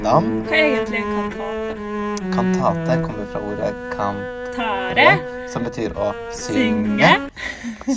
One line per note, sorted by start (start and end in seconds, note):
0.00 0.44 A2
0.44 0.87 A3
0.87 1.31 G#3
1.33 1.76 A3
1.76 2.20 G#3
2.21 2.65 F#3
2.65 3.09 E3
3.11 5.94 B3
5.94 6.39 A#3
6.40 6.84 B3
6.87 7.29 C#4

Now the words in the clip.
navn. Hva er egentlig en kantate? Kantate kommer fra ordet kant Tare? som betyr å Synge? synge.